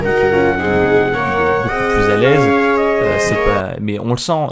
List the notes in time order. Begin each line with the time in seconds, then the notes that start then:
0.00 D#4 F#4 A#4 F#5
0.31 C#4 F4
0.56 C4 D#4 G#4
1.12 A#3 A#4 C#5
1.68 C4 G#4 D#5
2.22 C#4 C#5 F5
2.76 D#5
3.04 G#3 C5
3.34 A#3 C#5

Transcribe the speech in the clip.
Donc euh, il Mm. est il est beaucoup plus à l'aise. Euh, c'est pas, mais on le sent.